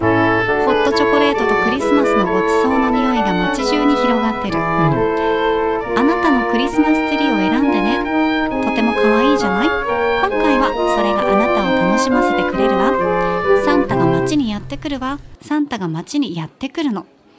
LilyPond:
<<
  \new Staff \with { instrumentName = "oboe" } { \time 4/4 \tempo 4 = 134 a'4. b'8 cis''4 d''4 | e''8 d''8 cis''4 d''8 e''8 fis''4 | e''2 d''4 c''4~ | c''4 d''2 g''4~ |
g''4 gis''4 g''4 gis''4~ | gis''4 f''4 g''4 gis''8. ais''16~ | ais''4 g''2 f''4 | dis''4 d''2 c''4 | }
  \new Staff \with { instrumentName = "flute" } { \time 4/4 e'4 fis'8 gis'8 a'2 | b'4 a'2. | b'2 gis'4 a'4~ | a'4 ais'2.~ |
ais'2. gis'4 | c''4 cis''2 c''4 | dis''8 d''4. c''4. b'8 | c''2 b'4 g'4 | }
  \new Staff \with { instrumentName = "saxophone" } { \time 4/4 cis'4 d'4 e'4 fis'4 | e'2. d'8 cis'8 | b2 e'2~ | e'4 f'2 dis'4~ |
dis'4 f'4 dis'2 | gis'2 ais'4 dis'4 | f'4 g'8 f'8 dis'4 f'4 | g'4 gis'4 g'8 f'8 e'4 | }
  \new Staff \with { instrumentName = "tuba" } { \time 4/4 a,4 a2 gis8 fis8 | gis4 a4 b8 cis'8 d'4 | gis2 e4 a4~ | a4 ais2 dis'4~ |
dis'4 d'4 dis'4 c'4 | gis4 cis'4 ais4 gis4 | ais4 b4 c'4 d'4 | c'4 f4 g4 c4 | }
>>